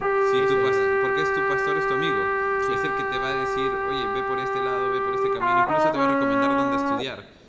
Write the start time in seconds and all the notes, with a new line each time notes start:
0.00 G4
5.40 F4
5.69 D#4
5.94 C#4